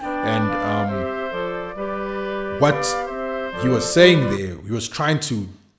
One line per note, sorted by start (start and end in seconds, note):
0.00 0.87 B3
0.00 0.88 D4
0.00 0.87 D5
0.00 0.44 G5
0.48 0.90 F5
0.87 1.31 C4
0.87 1.30 G4
0.87 1.75 C5
0.87 1.32 E5
1.30 1.75 F3
1.30 1.74 A4
1.30 2.63 D5
1.75 2.62 G3
1.75 3.52 G4
1.75 2.63 B4
2.63 3.08 B3
2.63 3.05 D5
2.63 3.07 F5
3.05 3.51 C4
3.05 3.93 C5
3.05 3.51 E5
3.51 3.95 F3
3.51 3.95 A4
3.51 4.37 D5
3.95 4.37 G3
3.95 4.17 G4
3.95 4.37 B4
4.19 4.37 F4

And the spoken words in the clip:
And um, what he was saying there, he was trying to